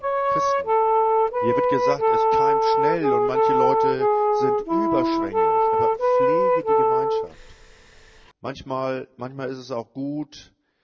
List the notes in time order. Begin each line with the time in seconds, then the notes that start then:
0.00 C#5
0.63 A4
1.30 B4
1.97 A4
2.98 G#4
3.31 A4
3.95 G#4
4.63 E4
5.30 A4
5.98 B4
6.62 A4